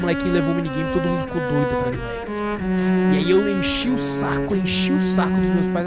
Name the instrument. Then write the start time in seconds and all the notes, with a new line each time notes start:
cello
0.00 C#4
0.65 C4
1.28 B3
1.95 A#3
2.26 G#3
2.59 F#3
3.23 C#4
3.85 C#3
4.53 F#3